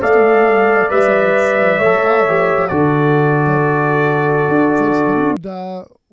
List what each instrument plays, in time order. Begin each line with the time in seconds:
0.00 tuba A3, trombone A4, horn D5, trumpet F5
0.90 tuba G3, trombone B4, trumpet E5
1.78 tuba A3, trombone A4, horn C#5
2.28 trombone G4
2.67 tuba D3, trombone F#4, horn A4, trumpet D5
4.48 tuba D4